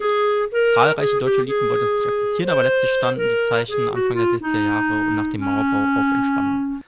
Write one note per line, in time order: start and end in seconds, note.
0.00 0.49 G#4
0.51 0.97 A#4
0.97 1.22 G#4
1.23 1.46 G4
1.46 2.43 G#4
2.43 3.16 C5
3.16 3.65 A#4
3.68 3.92 G#4
3.92 4.13 F#4
4.13 4.38 F4
4.40 5.36 D#4
5.36 6.81 C#4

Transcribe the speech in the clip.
Zahlreiche deutsche Eliten wollten das nicht akzeptieren, aber letztlich standen die Zeichen Anfang der 60er Jahre und nach dem Mauerbau auf Entspannung.